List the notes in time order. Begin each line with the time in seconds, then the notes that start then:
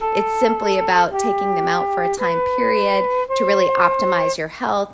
0.00 A4
1.09 G4
2.18 B4
3.27 C5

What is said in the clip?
It's simply about taking them out for a time period to really optimize your health,